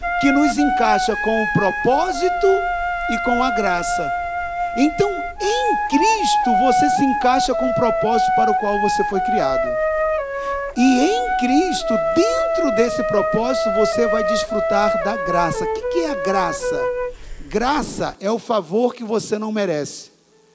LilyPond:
\new Staff \with { instrumentName = "flute" } { \time 4/4 \tempo 4 = 112 f''4 fis''4 gis''4. fis''8 | f''1~ | f''2 gis''4 a''8 gis''8 | fis''4 gis''8 fis''8 e''4 fis''4 |
gis''4 fis''8 e''8 dis''4 cis''4 | fis''2 e''2 | dis''4 e''4 dis''4 e''4 | cis''4 a'8 b'8 cis''4 b'4 | }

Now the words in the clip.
que nos encaixa com o propósito e com a graça. Então, em Cristo, você se encaixa com o propósito para o qual você foi criado. E em Cristo, dentro desse propósito, você vai desfrutar da graça. O que é a graça? Graça é o favor que você não merece.